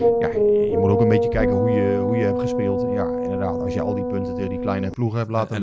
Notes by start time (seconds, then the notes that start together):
0.00 A#3
0.33 G#3
0.71 A#3
1.38 B3